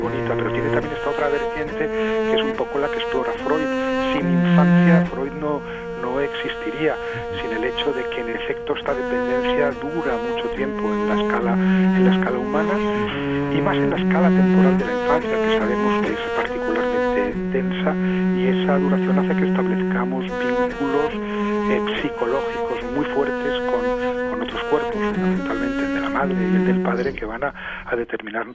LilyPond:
\new Staff \with { instrumentName = "cello" } { \time 4/4 \tempo 4 = 71 ais,4 ais4 a4 ais4 | c'4 f4 ais2~ | ais2~ ais8 b4 ais8~ | ais8 gis4 fis4 gis4 cis8~ |
cis8 fis4 b8 a8 gis8 ais8 b8~ | b8 fis2.~ fis8 | b8 ais8 gis4 ais4 b4~ | b4 ais8 gis16 fis16 cis'4 fis4 | }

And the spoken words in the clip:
bonita, pero tiene también esta otra vertiente que es un poco la que explora Freud. Sin infancia Freud no, no existiría, sin el hecho de que en efecto esta dependencia dura mucho tiempo en la escala, en la escala humana y más en la escala temporal de la infancia, que sabemos que es particularmente densa intensa y esa duración hace que establezcamos vínculos eh, psicológicos muy fuertes con, con otros cuerpos, fundamentalmente el de la madre y el del padre, que van a, a determinar